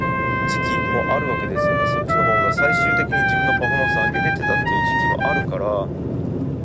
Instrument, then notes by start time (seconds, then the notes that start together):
trumpet
0.00 C5
1.54 D5
2.08 E5
2.56 F5
3.10 G5
3.61 G#5
4.13 G5
4.41 G#5
4.65 A#5
5.19 G5